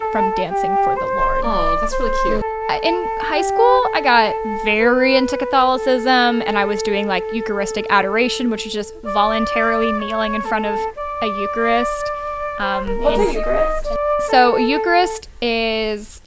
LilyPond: \new Staff \with { instrumentName = "flute" } { \time 4/4 \tempo 4 = 126 a'4 g'4 c''4 d''4 | c''4 a'2 g'4 | a'2 b'2 | a'1~ |
a'2. d''4~ | d''4 cis''4 a'4 d''4~ | d''2~ d''8 c''8 ais'4 | dis''4 d''4 a'2 | }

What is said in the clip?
from dancing for the Lord?" Oh, that's really cute. in high school, I got very into Catholicism and I was doing like Eucharistic adoration, which is just voluntarily kneeling in front of a Eucharist. Um, What's and- a Eucharist? so, Eucharist is